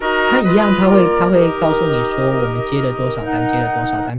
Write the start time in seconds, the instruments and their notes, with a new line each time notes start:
0.00 bassoon D#4, clarinet F#4, oboe A#4, flute D#5
0.44 bassoon G#3, clarinet F4, oboe B4
0.86 bassoon A#3, oboe A#4, flute D5
1.31 bassoon D#3, clarinet G4, flute D#5
3.19 bassoon D#4, clarinet D#4, flute F#5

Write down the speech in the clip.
他一样，他会他会告诉你说，我们接了多少单，接了多少单。